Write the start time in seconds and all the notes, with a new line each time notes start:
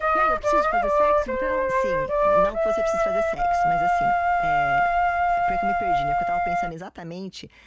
0.00 D#5
0.43 D5
0.62 D#5
0.72 F5
0.82 D5
1.27 C5
2.08 D5
2.53 E5
3.37 F5